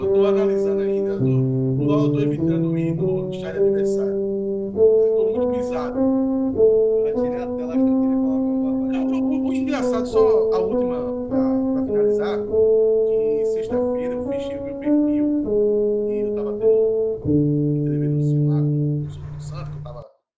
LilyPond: \new Staff \with { instrumentName = "tuba" } { \time 4/4 \tempo 4 = 101 g2 c4 d4 | e4 fis4 g2 | a4 b4 c'4 a4 | b4 c'2.~ |
c'8 b8 a4 b4 c'4 | gis4 a2 b4 | cis'4 d'4 gis2 | a4 d2. | }